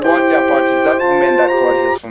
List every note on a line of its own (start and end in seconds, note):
0.00 0.98 E4
0.00 1.01 G4
0.00 1.97 C5
0.00 0.99 G5
0.98 1.97 F4
0.98 1.50 F4
0.98 1.47 A5
1.47 1.98 G4
1.47 1.97 A#5